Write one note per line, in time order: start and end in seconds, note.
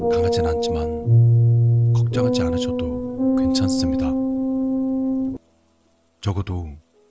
0.00 1.05 A#3
1.05 2.12 A#2
2.14 3.17 B3
3.17 5.31 C4